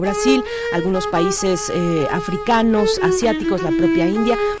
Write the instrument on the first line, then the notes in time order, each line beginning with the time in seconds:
viola
0.04 G#4
0.45 A#4
0.93 G#4
1.14 G4
1.37 G#4
2.76 A4
2.97 F#4
3.23 D#4
3.43 E4
3.57 F#4
3.67 E4
4.15 G#4